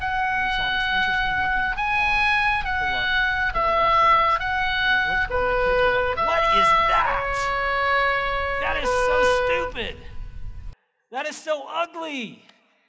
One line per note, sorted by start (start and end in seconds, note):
0.00 1.76 F#5
1.76 2.64 G#5
2.64 3.53 F#5
3.53 4.39 E5
4.39 5.27 F#5
5.29 6.16 B4
6.16 7.04 E5
7.05 8.82 C#5
8.82 9.71 B4